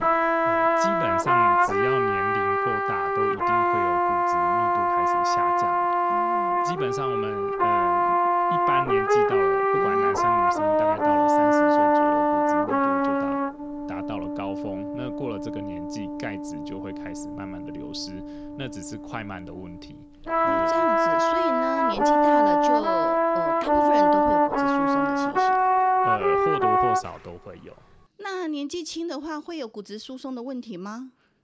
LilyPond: \new Staff \with { instrumentName = "trombone" } { \time 4/4 \tempo 4 = 71 e'4. f'8 g'2 | f'1 | g'4 f'4. g'16 gis'16 g'4 | f'8 dis'8 d'2 cis'4 |
d'1~ | d'1 | e'2 d'4 e'4 | d'4 cis'4 fis'4 g'8 fis'8 | }